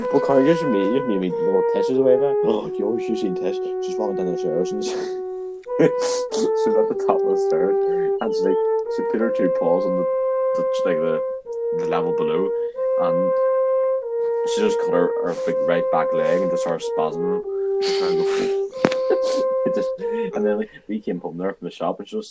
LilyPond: \new Staff \with { instrumentName = "horn" } { \time 4/4 \tempo 4 = 93 b'2 ais'4 gis'4 | fis'1~ | fis'8. b'4 a'4 g'4~ g'16~ | g'8. a'4 ais'8 c''4.~ c''16~ |
c''4.~ c''16 ais'2 c''16~ | c''4.~ c''16 ais'2 c''16~ | c''2 ais'8 gis'8 g'4~ | g'4 c''2 ais'8 gis'8 | }